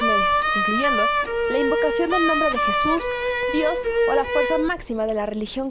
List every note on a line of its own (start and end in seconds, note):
0.00 0.42 D5
0.42 0.82 D#5
0.82 1.25 D5
1.25 2.10 A#4
2.10 2.53 D#5
2.55 2.97 D5
2.99 3.84 B4
3.84 4.23 A#4
4.23 4.66 B4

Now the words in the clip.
medios, incluyendo la invocación del nombre de Jesús, Dios o la fuerza máxima de la religión